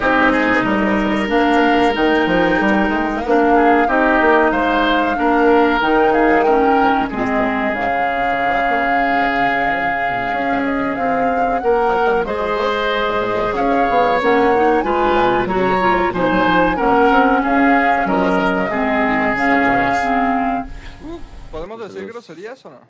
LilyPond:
<<
  \new Staff \with { instrumentName = "flute" } { \time 4/4 \tempo 4 = 93 dis''2 f''4 g''4~ | g''4 f''4 dis''4 f''4~ | f''4 g''8 f''8 g''4 dis''4 | f''1~ |
f''8 dis''8 f''4 fis''4 dis''4~ | dis''4 f''4 fis''4 gis''4 | ais''4 gis''4 fis''4 f''4 | dis''2 f''2 | }
  \new Staff \with { instrumentName = "oboe" } { \time 4/4 g'8 gis'8 ais'2.~ | ais'4. gis'8 g'4 c''4 | ais'4. gis'8 ais'4 gis'4~ | gis'1~ |
gis'2 ais'4 c''4~ | c''4 cis''2 b'4 | cis''4 c''4 ais'4 gis'4 | ais'4 gis'2. | }
  \new Staff \with { instrumentName = "clarinet" } { \time 4/4 dis'2 d'4 dis'4~ | dis'4 d'4 dis'2 | d'4 dis'4 cis'4 c'4 | cis'1~ |
cis'2. gis'4~ | gis'2 cis'8 dis'8 f'4 | fis'8 f'8 dis'4 cis'2~ | cis'4 c'4 cis'4 c'4 | }
  \new Staff \with { instrumentName = "bassoon" } { \time 4/4 c'4 g4 ais4 dis8 f8 | g8 gis8 ais4 c'8 ais8 gis4 | ais4 dis2 gis4 | cis1 |
cis'4 c'4 ais4 gis4~ | gis4 cis'8 b8 ais4 gis4 | fis4 f16 fis16 f8 ais8 c'8 cis'4 | fis4 gis4 cis2 | }
>>